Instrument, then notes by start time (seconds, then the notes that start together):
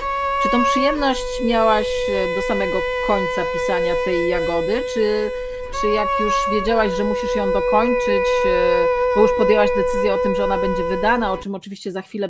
viola
0.00 C#5
0.95 B4
5.72 C#5
6.66 B4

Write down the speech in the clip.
E, czy tą przyjemność miałaś do samego końca pisania tej jagody, czy, czy jak już wiedziałaś, że musisz ją dokończyć, bo już podjęłaś decyzję o tym, że ona będzie wydana, o czym oczywiście za chwilę